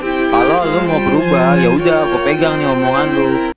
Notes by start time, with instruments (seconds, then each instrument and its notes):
0.00 cello C4, viola E4, violin G4 G5
0.32 cello A#3
0.58 cello G#3, viola F4, violin C5 F5
0.87 cello G3, violin G5
1.18 cello F3, violin G#5
1.78 cello A#3, violin C#5 G5
2.37 cello C4, violin C5
2.95 viola E4
3.26 violin A#4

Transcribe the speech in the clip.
Kalau lu mau berubah, ya udah, gue pegang nih omongan lu.